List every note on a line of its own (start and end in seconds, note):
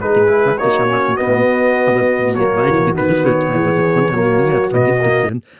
0.00 0.59 G#3
0.00 0.27 D#4
0.00 0.58 G#4
0.00 0.57 B4
0.27 0.56 E4
0.57 1.18 A#3
0.57 0.87 D#4
0.57 3.52 F#4
0.57 1.16 C#5
0.87 1.16 C#4
1.16 2.34 B3
1.16 2.36 B3
1.16 2.34 D#5
2.34 2.65 F#3
2.34 2.95 A#3
2.34 2.93 C#5
2.68 2.94 E3
2.94 3.51 D#3
2.94 4.12 B3
2.94 3.25 B4
3.25 4.72 C#5
3.51 4.10 E3
3.51 4.12 G#4
4.12 4.71 F#3
4.12 4.69 A#3
4.12 5.29 F#4
4.69 5.29 B2
4.69 4.99 B3
4.69 5.29 D#5
5.00 5.29 A#3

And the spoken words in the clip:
auch Dinge praktischer machen kann. Aber wir, weil die Begriffe teilweise kontaminiert, vergiftet sind,